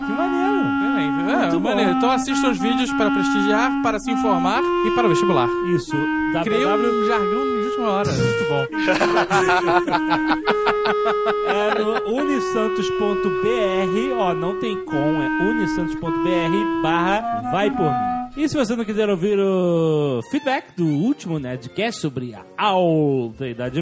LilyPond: \new Staff \with { instrumentName = "clarinet" } { \time 4/4 \tempo 4 = 105 cis'2. c'4 | cis'8 c'8 cis'2 c'4 | f'2~ f'16 dis'4 gis'8.~ | gis'2~ gis'16 ais'4 dis'8 f'16~ |
f'16 fis'8 f'8 dis'4 gis'4.~ gis'16~ | gis'4~ gis'16 fis'2~ fis'8.~ | fis'2 dis'2 | e'2 ais8 b16 cis'16 b4 | }